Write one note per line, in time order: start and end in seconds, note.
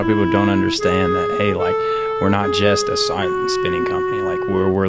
0.00 0.78 E4
0.78 1.56 G#4
1.56 2.35 A4
2.39 3.18 G#4
3.18 4.75 F#4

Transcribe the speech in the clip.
of people don't understand that, hey, like, we're not just a sign spinning company. Like, we're, we're